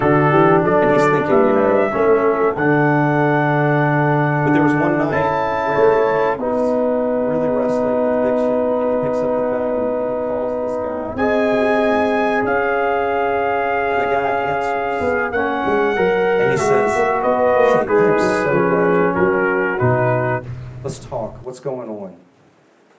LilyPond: <<
  \new Staff \with { instrumentName = "trumpet" } { \time 4/4 \tempo 4 = 94 a'4 d''4 e''2 | fis''1 | a''2 fis''2~ | fis''1~ |
fis''4. gis''2 f''8~ | f''1 | fis''2 e''4 dis''4 | b'2 ais'4 b'4 | }
  \new Staff \with { instrumentName = "horn" } { \time 4/4 fis'8 g'8 a'4 b'4 a'4~ | a'1~ | a'4 cis''4 b'2~ | b'1~ |
b'4. dis''2 cis''8~ | cis''1~ | cis''2. b'4 | dis'4 gis'4 fis'2 | }
  \new Staff \with { instrumentName = "trombone" } { \time 4/4 d'2. cis'4 | d'1 | e'2 dis'2~ | dis'1~ |
dis'4. gis'2~ gis'8~ | gis'1 | cis'4 ais'4 fis'2 | gis'4 cis'2 dis'4 | }
  \new Staff \with { instrumentName = "tuba" } { \time 4/4 d8 e8 fis4 g4 a4 | d2. d'4 | cis'4 a4 b2~ | b1~ |
b4. c'2 cis'8~ | cis'2.~ cis'8 b8 | ais8 gis8 fis4 gis8 ais8 b8 ais8 | gis8 fis8 f4 fis4 b,4 | }
>>